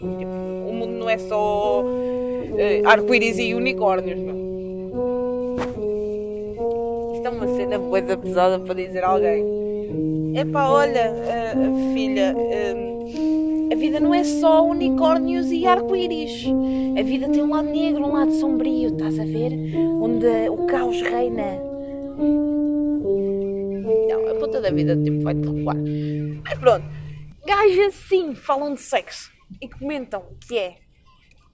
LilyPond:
\new Staff \with { instrumentName = "tuba" } { \time 4/4 \tempo 4 = 73 fis2 b4 gis4 | fis2 b4 gis4 | ais4 b4 fis4 gis4 | dis4 ais4 c'4 ais4 |
dis'4 d'4 c'4 ais4 | c'4 d'4 dis'4 dis4 | e'4 f'4 cis'4 d'4 | g4 a4 d2 | }